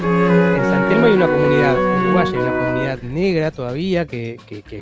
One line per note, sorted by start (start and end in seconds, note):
0.00 0.58 F3
0.00 1.14 C#4
0.00 0.59 G#4
0.00 0.28 C#5
0.28 0.57 B4
0.57 0.87 F#3
0.57 2.93 F#4
0.57 1.16 A#4
0.88 1.13 E3
1.13 1.42 D#3
1.13 2.01 B3
1.13 1.74 B4
1.45 1.74 B2
1.74 2.31 F#3
1.74 2.32 C#5
2.02 2.31 A#3
2.31 2.90 B2
2.31 2.92 D#4
2.31 2.93 B4